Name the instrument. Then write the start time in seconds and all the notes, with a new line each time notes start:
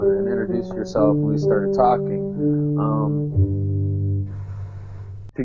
tuba
0.00 G3
0.47 F#3
0.96 D3
1.41 G3
2.36 D3
3.34 G2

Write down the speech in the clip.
and, and introduced yourself and we started talking, um, to